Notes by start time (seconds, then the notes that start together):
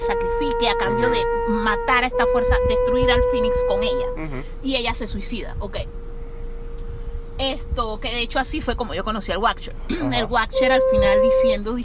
0.00 A#4
2.11 B4
4.20 A#4
10.53 C5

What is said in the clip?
sacrifique a cambio de matar a esta fuerza, destruir al Phoenix con ella. Y ella se suicida, ok. Esto, que de hecho así fue como yo conocí al Watcher. El Watcher al final diciendo